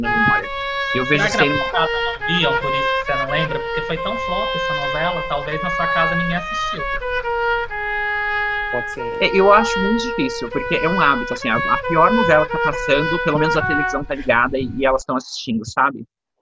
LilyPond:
\new Staff \with { instrumentName = "oboe" } { \time 4/4 \tempo 4 = 137 gis'4 cis''2 c''4 | ais'4 gis'8 ais'8 c''4 cis''8 c''8 | ais'4 c''2.~ | c''8 cis''2 dis''4 cis''8 |
b'8 ais'4 gis'2~ gis'8~ | gis'8 ais'2.~ ais'8 | b'2 cis''4 b'4~ | b'8 ais'8 b'4. ais'8 fis'4 | }